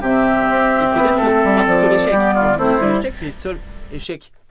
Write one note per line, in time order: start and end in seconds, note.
0.00 0.47 C3
0.00 2.12 C4
0.00 1.16 G4
0.00 1.66 E5
0.49 0.95 C4
0.96 1.19 B3
1.16 1.43 A3
1.16 2.09 A4
1.43 1.66 G3
1.66 2.11 F3
1.66 2.58 D5
2.10 2.57 G3
2.10 2.57 B3
2.10 2.34 G4
2.34 2.56 F4
2.56 2.80 A3
2.56 2.79 C4
2.56 3.03 E4
2.56 3.04 C5
2.79 3.03 G3
2.79 3.02 E4